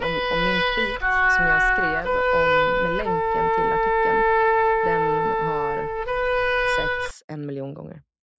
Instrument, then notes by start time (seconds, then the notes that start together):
oboe
0.00 B4
1.00 F#4
2.04 B4
3.05 A4
6.06 B4